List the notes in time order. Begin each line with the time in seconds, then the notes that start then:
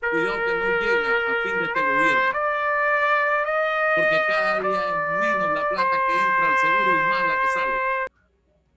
0.02 A#4
1.74 C5
2.33 D5
3.45 D#5
4.62 D5
5.77 C5